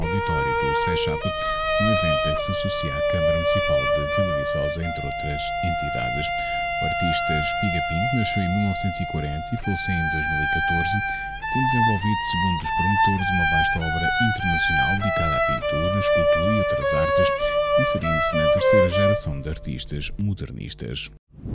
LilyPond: \new Staff \with { instrumentName = "violin" } { \time 4/4 \tempo 4 = 100 ais'2 dis''2 | d''1 | f''1~ | f''1 |
g''2. a''4 | ais''4 a''4 g''4 fis''4 | g''4 e''4 d''2 | cis''4 d''4 e''8 d''8 c''8 d''8 | }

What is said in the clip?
auditório do SECHAP, um evento a que se associa à Câmara Municipal de Vila Viçosa, entre outras entidades. O artista Espiga Pinto nasceu em 1940 e faleceu em 2014, tendo desenvolvido, segundo os promotores, uma vasta obra internacional dedicada à pintura, escultura e outras artes, inserindo-se na terceira geração de artistas modernistas.